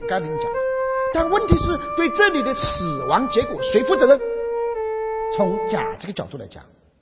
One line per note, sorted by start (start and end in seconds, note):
0.00 0.53 A#4
0.53 1.13 C5
1.16 3.56 D5
3.57 4.17 C5
4.18 4.75 A#4
4.75 5.95 A4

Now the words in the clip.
我刚才已经讲了，但问题是对这里的死亡结果谁负责任？从甲这个角度来讲，